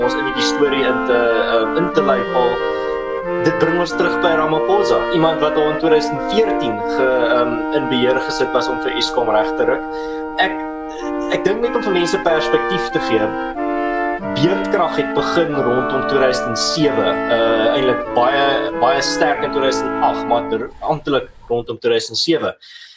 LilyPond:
<<
  \new Staff \with { instrumentName = "flute" } { \time 4/4 \tempo 4 = 93 c''2 d''2 | c''2 ais'4 d''4 | dis''4 f''2 g''4~ | g''1~ |
g''2 gis''4 g''4~ | g''4 f''4 e''2 | d''2 e''4 d''4 | cis''4 b'4 a'2 | }
  \new Staff \with { instrumentName = "oboe" } { \time 4/4 g'4 f'2 ais'4~ | ais'4 a'4 f'4 ais'4~ | ais'8 a'8 ais'2.~ | ais'1~ |
ais'2 c''4 d''4 | c''8 ais'8 a'4 ais'4 a'8 g'8 | fis'2 a'4. gis'8 | a'4 gis'4 e'2 | }
  \new Staff \with { instrumentName = "clarinet" } { \time 4/4 dis'8 d'8 c'4 ais8 d'8 g'4~ | g'4 f'8 dis'8 d'4 f'4 | dis'4 d'8 dis'8 f'8 d'8 dis'4~ | dis'1~ |
dis'4 f'4 dis'4 f'4 | e'4 f'4 d'4 cis'4 | a2 cis'4 d'4 | e'4. d'8 cis'2 | }
  \new Staff \with { instrumentName = "bassoon" } { \time 4/4 c'8 ais8 a4 ais8 a8 g8 f8 | dis4 f4 ais,4 ais4 | c'4 ais8 c'8 d'8 ais8 dis'4~ | dis'2 dis2 |
dis'4 d'4 c'4 ais4 | c'4 d'4 g4 a4 | d2 a,4 b,4 | cis8 d8 e4 a,2 | }
>>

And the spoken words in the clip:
ons in hierdie storie in te um in te lei Paul dit bring ons terug by Ramaphosa, iemand wat al in 2014 ge um in beheer gesit was om vir Eskom reg te ruk ek ek dink net om vir mense perspektief te gee. Beerdkrag het begin rondom 2007, uh eintlik baie baie sterk in 2008, maar amptelik rondom 2007.